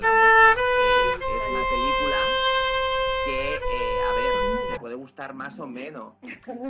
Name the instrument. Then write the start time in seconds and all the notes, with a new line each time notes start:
oboe
0.02 A4
0.56 B4
1.20 C5
3.60 B4